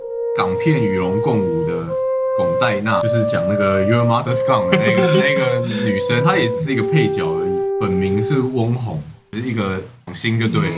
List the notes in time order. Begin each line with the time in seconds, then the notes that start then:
0.00 A#4
1.86 C5
2.84 D5
4.25 C5
5.71 B4
6.65 G4